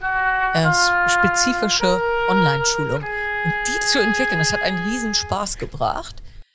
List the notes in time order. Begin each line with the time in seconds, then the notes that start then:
0.00 F#4
0.63 F4
1.79 A#4
3.01 G#4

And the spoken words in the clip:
äh, spezifische Online-Schulung. Und die zu entwickeln, das hat einen riesen Spaß gebracht,